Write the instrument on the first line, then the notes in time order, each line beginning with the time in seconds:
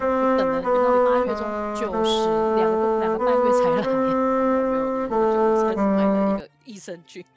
bassoon
0.00 C4
0.63 B3
1.26 G#3
1.91 A3
3.17 B3
3.82 C4
5.09 A3
5.75 G3